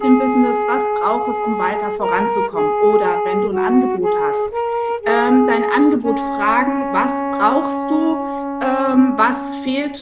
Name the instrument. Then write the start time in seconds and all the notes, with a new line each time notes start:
saxophone
0.00 G#4
2.00 A#4
2.52 G#4
3.50 F#4
3.99 G#4
4.51 A#4
5.00 G#4
5.97 C#4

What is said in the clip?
dem Business? Was braucht es, um weiter voranzukommen? Oder wenn du ein Angebot hast, ähm, dein Angebot fragen, was brauchst du? Ähm, was fehlt